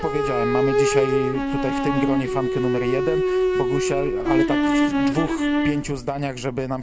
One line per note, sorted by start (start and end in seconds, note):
0.00 1.34 G#4
1.34 2.23 C#4
2.24 4.25 F#4
4.25 4.47 E4
4.48 4.91 D4
4.91 5.13 C#4
5.15 5.26 D4
5.28 5.37 E4
5.37 5.82 D4